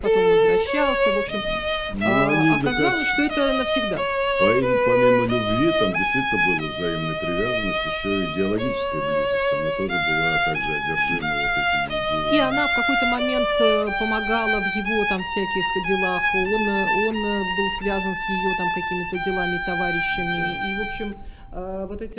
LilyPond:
\new Staff \with { instrumentName = "violin" } { \time 4/4 \tempo 4 = 91 a'4 cis''4 dis''4 e''8 gis''8 | fis''4 dis''4 cis''4 b'4 | dis''4 gis''4 dis''2~ | dis''4 cis''2 f''4 |
gis''4 f''4 dis''4 f''4 | d''4 g''4. gis''8 ais''4 | gis''4 a''4 ais''4 a''4~ | a''4 g''2. | }